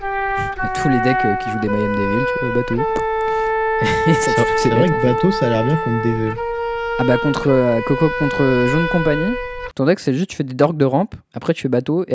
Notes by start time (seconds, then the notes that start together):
0.00 G4
0.56 F#4
1.66 B4
2.76 A4
6.35 A#4
7.46 B4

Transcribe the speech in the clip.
Mais tous les decks qui jouent des Mayhem Devil, tu vois, bateau. C'est vrai bêtes, que en fait. bateau, ça a l'air bien contre Devil. Ah bah contre euh, Coco contre euh, Jaune Compagnie, ton deck c'est juste tu fais des dorks de rampe, après tu fais bateau et